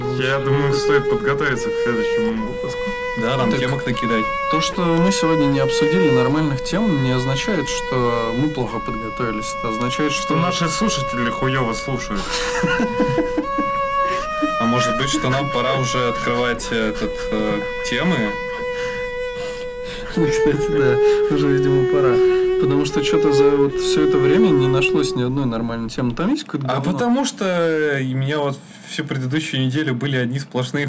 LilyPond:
\new Staff \with { instrumentName = "viola" } { \time 4/4 \tempo 4 = 76 gis'2 ais'4 b'4~ | b'4 cis''4 b'4 ais'4 | b'2. cis''4~ | cis''2.~ cis''8 b'8~ |
b'4 cis''4 dis''4 cis''4~ | cis''4 b'2.~ | b'4. a'8 gis'4 fis'4~ | fis'4 gis'4 fis'2 | }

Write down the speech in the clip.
Я думаю, стоит подготовиться к следующему выпуску. Да, там Так- темок накидать. То, что мы сегодня не обсудили нормальных тем, не означает, что мы плохо подготовились. Это означает, что, Что наши слушатели хуево слушают. А может быть, что нам пора уже открывать этот э, темы? Кстати, да, уже, видимо, пора. Потому что что-то за вот все это время не нашлось ни одной нормальной темы. Там есть какой-то А потому что у меня вот всю предыдущую неделю были одни сплошные